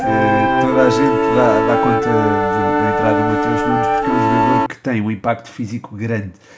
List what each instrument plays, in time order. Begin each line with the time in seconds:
0.00 cello C3, saxophone E4, clarinet C5, flute G5
0.68 cello C#4, clarinet A4, flute A5
1.71 flute G5
2.00 saxophone D4, cello D4, flute F#5
3.68 flute G5
4.02 cello C#4, saxophone E4, flute A5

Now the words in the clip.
Eh, toda a gente dá, dá conta do, da entrada do Mateus Nunes porque é um jogador que tem um impacto físico grande